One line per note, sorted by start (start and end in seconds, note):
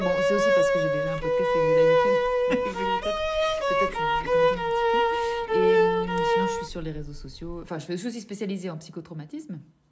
0.00 1.21 C#5
1.21 2.72 B4
2.72 3.02 A#4
3.02 3.60 D#5
3.60 3.91 C#5
3.93 4.24 A#4
4.26 4.56 B4
4.56 5.47 A#4
5.47 6.06 A4
6.06 6.67 A#4